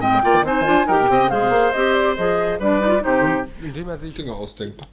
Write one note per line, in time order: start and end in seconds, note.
0.00 0.22 G#3
0.00 0.22 C4
0.00 0.21 D#5
0.00 0.44 G5
0.22 0.43 A#3
0.22 0.44 F4
0.22 0.45 D5
0.43 0.65 C4
0.43 0.63 D#4
0.43 0.86 C5
0.43 0.88 G#5
0.63 0.85 D4
0.63 0.85 F4
0.85 1.07 D#4
0.85 1.29 G4
0.85 1.08 A#4
0.85 1.29 G5
1.10 1.31 C4
1.10 1.31 D#5
1.29 1.49 G#3
1.29 1.72 G#4
1.29 2.59 C5
1.29 1.72 F5
1.49 1.70 A#3
1.72 2.17 C4
1.72 2.17 G4
1.72 1.93 D#5
1.93 2.14 D5
2.16 2.59 F3
2.16 2.59 G#4
2.16 2.59 D#5
2.59 3.02 G3
2.59 2.80 D4
2.59 3.02 B4
2.59 3.03 D5
2.80 2.88 D#4
2.88 2.98 F4
3.00 3.48 C3
3.00 3.43 D#4
3.00 3.47 G4
3.00 3.46 C5